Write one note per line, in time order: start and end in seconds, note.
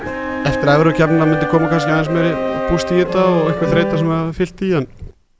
0.00 1.03 C4
0.00 1.02 D#4
0.00 1.04 C5
0.00 1.02 G#5
1.02 2.05 B3
1.02 2.03 D4
1.02 2.04 D5
1.02 1.54 G5
1.56 2.03 F5
2.03 3.07 C4
2.03 3.04 G4
2.03 3.57 C5
2.03 3.04 D#5
3.06 3.57 F3
3.06 3.56 G#4
3.06 4.09 D5
3.57 4.11 G3
3.57 4.08 G4
3.57 4.09 B4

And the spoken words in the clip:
eftir að Eurokefnina myndi koma kannski aðeins meiri búst í þetta og eitthvað þreita sem að fyllt í en